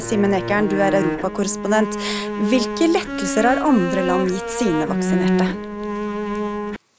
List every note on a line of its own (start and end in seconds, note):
0.00 0.56 A#2
0.56 1.18 D#3
1.21 3.05 G#3
3.06 3.66 C#4
3.66 4.27 C4
4.28 4.87 A#3
4.87 5.49 F#3
5.51 6.74 G#3